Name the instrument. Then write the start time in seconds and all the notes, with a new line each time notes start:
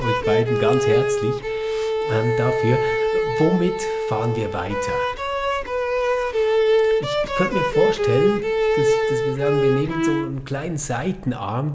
violin
0.00 B4
0.22 A4
0.45 G#4
1.42 A4
4.69 B4
5.17 C#5
5.66 B4
6.32 A4
7.02 D5
7.27 C#5
7.50 B4
7.72 A4
7.96 G#4
8.42 A4
9.39 G#4
9.89 E4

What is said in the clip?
euch beiden ganz herzlich ähm, dafür. Womit fahren wir weiter? Ich, ich könnte mir vorstellen, dass, dass wir sagen, wir nehmen so einen kleinen Seitenarm,